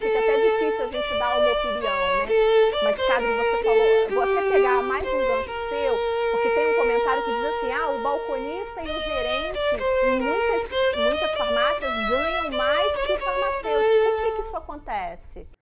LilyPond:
\new Staff \with { instrumentName = "violin" } { \time 4/4 \tempo 4 = 132 a'2 d''2 | cis''4 a'4 d''8 c''8 ais'4 | a'4 g'2 c''4 | ais'1~ |
ais'2.~ ais'8 dis''8~ | dis''4 d''8 c''4 ais'4 c''8 | d''8 dis''8 d''4 e''4. d''8~ | d''8 cis''16 d''16 cis''4 a'2 | }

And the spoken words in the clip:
Fica até difícil a gente dar uma opinião, né? Mas, Cadre, você falou. Vou até pegar mais um gancho seu, porque tem um comentário que diz assim: ah, o balconista e o gerente em muitas, muitas farmácias ganham mais que o farmacêutico. Por que, que isso acontece?